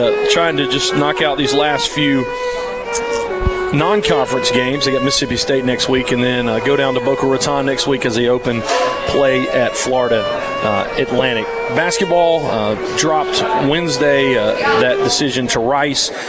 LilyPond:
\new Staff \with { instrumentName = "violin" } { \time 4/4 \tempo 4 = 127 gis'4 fis'2 gis'8 ais'8 | b'2 ais'4 fis'4 | gis'8 a'8 b'4 cis''4 b'4~ | b'1~ |
b'2 cis''2~ | cis''4 d''4 cis''4 ais'4~ | ais'2. fis'4~ | fis'4 b'2 a'8 g'8 | }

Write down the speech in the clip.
uh, trying to just knock out these last few non-conference games. They got Mississippi State next week, and then uh, go down to Boca Raton next week as they open play at Florida uh, Atlantic. Basketball uh, dropped Wednesday. Uh, that decision to Rice.